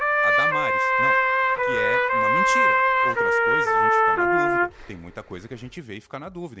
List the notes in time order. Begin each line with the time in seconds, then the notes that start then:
0.00 D5
0.51 C5
1.57 B4
2.09 C5
3.16 A#4
3.66 A4
4.17 F4